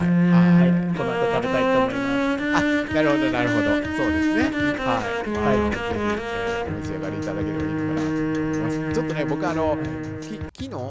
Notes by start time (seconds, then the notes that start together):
0.00 F3
0.96 A#3
1.43 C4
1.91 C#4
2.38 D4
2.87 D#4
3.35 D4
3.82 D#4
4.52 D4
4.77 C4
5.00 A#3
5.24 G#3
5.74 A#3
5.94 G#3
6.17 A#3
6.68 D#3